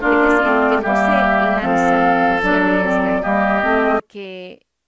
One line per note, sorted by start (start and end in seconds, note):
0.00 0.43 A#3
0.00 0.40 D4
0.00 0.80 F4
0.00 0.82 D5
0.42 0.83 A3
0.42 0.82 C4
0.82 1.62 G3
0.82 1.61 A#3
0.82 1.62 G4
0.82 1.61 E5
1.61 2.42 F3
1.61 2.41 C4
1.61 3.22 A4
1.61 2.41 F5
2.41 3.22 F#3
2.41 2.81 D4
2.41 3.22 D5
2.81 3.21 C4
3.22 3.63 G3
3.22 3.62 A#3
3.22 4.00 G4
3.22 4.00 D#5
3.62 4.00 A3
3.62 4.00 C4